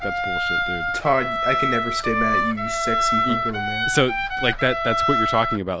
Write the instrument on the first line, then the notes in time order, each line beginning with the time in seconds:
oboe
0.00 F5
1.04 E5
2.03 D5
2.56 E5
3.52 F#5
4.07 G5
4.29 F#5
4.58 E5